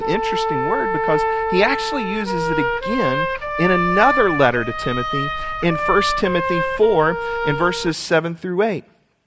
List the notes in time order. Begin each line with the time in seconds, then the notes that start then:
0.00 A4
2.25 A#4
2.81 C5
3.40 D5
4.52 D#5
5.68 D5
6.23 C5
6.81 A#4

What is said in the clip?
interesting word because he actually uses it again in another letter to Timothy in 1 Timothy 4 in verses 7 through 8.